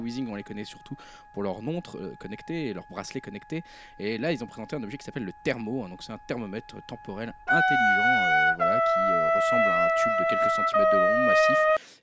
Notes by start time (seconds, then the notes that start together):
0.00 G#5
7.47 F#5
8.59 E5
10.73 D#5